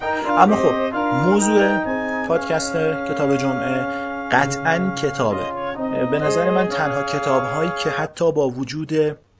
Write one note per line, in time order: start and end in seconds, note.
0.00 0.23 D#4
0.00 0.24 D#4
0.00 0.47 A#4
0.00 0.22 G5
0.24 0.47 D4
0.24 0.47 F4
0.24 0.48 F5
0.47 0.92 C4
0.47 0.91 G4
0.47 0.93 C5
0.47 0.92 D#5
0.91 1.37 D4
0.91 1.37 F4
0.91 1.82 A#4
0.91 1.38 F5
1.37 1.83 D#4
1.37 2.31 D#4
1.37 1.84 G5
1.82 2.30 C4
1.82 6.20 G#4
1.82 2.31 G#5
2.30 4.38 C#4
2.30 5.29 C#4
2.30 5.29 F5
4.41 5.30 C#3
5.29 5.76 C#4
5.29 5.74 F4
5.29 5.52 D#5
5.54 5.77 C#5
5.74 6.23 C4
5.74 6.20 D#4
5.74 6.69 D#5
6.20 6.68 G#3
6.20 8.07 G#4
6.20 6.66 C5
6.68 8.06 C#4
6.68 8.07 C#5
6.68 8.07 F5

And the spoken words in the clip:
اما خب موضوع پادکست کتاب جمعه قطعا کتابه. به نظر من تنها کتاب هایی که حتی با وجود